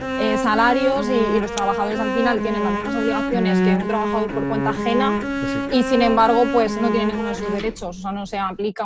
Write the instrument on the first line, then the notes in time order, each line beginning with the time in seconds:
cello
0.00 C4
0.48 C#4
0.96 G#3
1.43 A#3
1.93 C4
2.38 G#3
2.85 C#4
3.32 F#3
3.81 G#3
4.31 C#3
4.75 G#3
5.21 C#4
5.72 C4
6.20 C#4
6.66 G#3
7.14 A#3
7.39 G#3